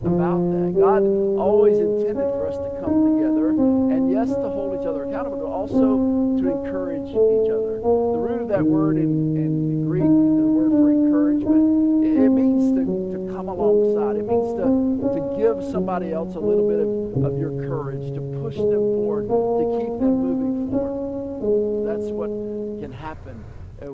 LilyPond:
\new Staff \with { instrumentName = "tuba" } { \time 4/4 \tempo 4 = 84 f4 g4 gis4 cis'4 | dis'4 c'4 cis'2 | c'4 cis'4 a4 ais4 | dis2 dis'4 d'4 |
dis'4 c'4 fis4 gis4 | ais8 c'8 cis'4 fis4 gis4 | cis2 gis4 ais4 | c'4 cis'4 gis2 | }